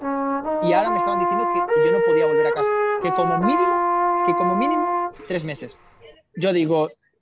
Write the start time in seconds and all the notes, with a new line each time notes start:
0.00 C#4
0.43 D#4
0.85 F4
1.68 A#4
2.57 G#4
3.00 F#4
3.41 F4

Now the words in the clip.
Y ahora me estaban diciendo que, que, yo no podía volver a casa, que como mínimo, que como mínimo tres meses. Yo digo,